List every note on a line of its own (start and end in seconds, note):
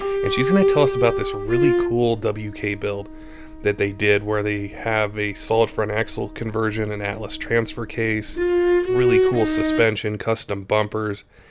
0.00 1.47 G4
1.48 1.97 F4
1.97 8.37 D#4
8.37 8.84 F4
8.84 9.33 F#4
9.34 9.84 D#4